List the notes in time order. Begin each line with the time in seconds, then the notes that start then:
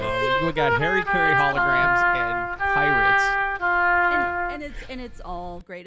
0.00 C5
0.55 A#4
0.79 G#4
1.05 G4
1.54 F4
2.58 G4
3.59 F4